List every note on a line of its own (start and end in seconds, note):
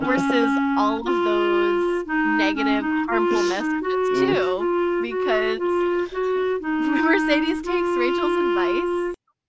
0.00 1.01 C#4
1.04 2.05 F4
2.05 2.54 D#4
2.54 2.80 C#4
2.80 3.05 D#4
3.08 3.56 F4
3.56 3.81 D#4
3.81 4.56 F#4
4.56 5.07 F4
5.07 5.57 F#4
5.57 6.07 F4
6.11 6.60 F#4
6.60 7.61 D#4
7.63 9.14 F4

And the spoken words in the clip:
reinforces all of those negative, harmful messages Mm. too, because Mercedes takes Rachel's advice.